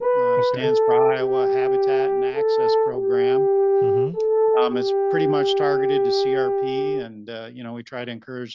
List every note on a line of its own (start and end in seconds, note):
0.01 0.59 B4
0.60 1.17 A4
1.17 2.33 G4
2.33 2.92 A4
2.93 4.11 G4
4.13 4.70 A4
4.70 7.06 G4